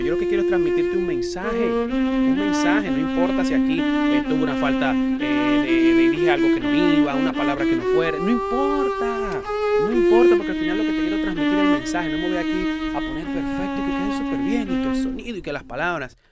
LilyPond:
\new Staff \with { instrumentName = "viola" } { \time 4/4 \tempo 4 = 127 f'2. ais4 | c'4 d'4 c'2 | d'4 c'2 d'4 | e'4 f'8 e'8 d'4 c'8 d'8 |
e'8 fis'8 g'2. | gis'4 f'4 dis'2 | d'4 dis'2. | cis'2. c'4 | }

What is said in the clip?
Yo lo que quiero es transmitirte un mensaje. Un mensaje, no importa si aquí eh, tuve una falta eh, de, de dije algo que no iba, una palabra que no fuera, no importa. No importa porque al final lo que te quiero transmitir es el mensaje. No me voy aquí a poner perfecto y que quede súper bien y que el sonido y que las palabras.